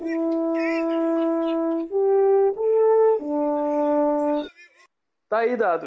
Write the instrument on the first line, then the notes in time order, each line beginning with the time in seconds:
horn
0.00 E4
1.90 G4
2.56 A4
3.19 D4